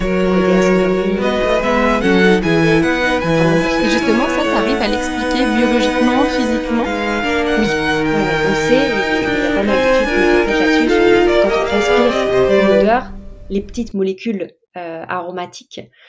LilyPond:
<<
  \new Staff \with { instrumentName = "violin" } { \time 4/4 \tempo 4 = 149 cis''2. dis''4 | e''4 fis''4 gis''4 fis''4 | gis''2. fis''4~ | fis''1~ |
fis''4 f''4. fis''4. | g''1 | gis''2 g''4 f''4 | d''8 dis''8 f''4 dis''4 d''4 | }
  \new Staff \with { instrumentName = "violin" } { \time 4/4 ais'2. b'4~ | b'4 a'4 gis'8 a'8 b'4~ | b'2 cis''2 | b'1~ |
b'2 ais'2~ | ais'1 | c''4 ais'2 a'4 | ais'4 d''4. c''4 b'8 | }
  \new Staff \with { instrumentName = "viola" } { \time 4/4 fis'1 | b4 cis'8 dis'8 e'4. dis'8 | e'1 | dis'1~ |
dis'2 d'4 dis'4~ | dis'1~ | dis'4 f'4 dis'4 f'4~ | f'8 g'8 gis'4 g'2 | }
  \new Staff \with { instrumentName = "cello" } { \time 4/4 fis2. b8 a8 | gis4 fis4 e4 b4 | e4 e'8 dis'8 cis'8 b8 a4 | b1~ |
b8 ais8 gis4 ais4 dis4~ | dis2 dis'4 d'4 | c'4 d'4 dis'2 | ais4. b8 c'8 c8 g4 | }
>>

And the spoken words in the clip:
pour aider à s'endormir. vraiment pour ce Et justement, ça, tu arrives à l'expliquer biologiquement, physiquement? Oui, ouais, ouais. on sait, il y a pas mal d'études qui ont été faites là-dessus. Quand on respire une odeur, les petites molécules aromatiques